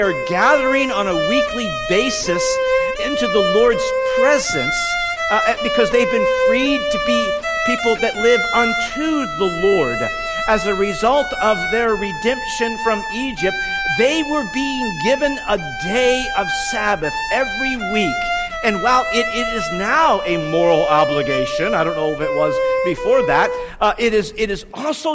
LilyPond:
\new Staff \with { instrumentName = "violin" } { \time 4/4 \tempo 4 = 81 c''4. d''8 dis''4 c''4 | d''4 c''4 f''4 e''8 d''8 | c''4 d''4 e''8 f''16 g''16 f''4 | e''2. fis''4 |
a''2 g''4 a''4~ | a''4 g''2 a''8 g''8 | f''4 e''2 d''4~ | d''2 c''4 b'4 | }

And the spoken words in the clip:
are gathering on a weekly basis into the Lord's presence uh, because they've been freed to be people that live unto the Lord. As a result of their redemption from Egypt, they were being given a day of Sabbath every week. And while it, it is now a moral obligation, I don't know if it was before that, uh, it, is, it is also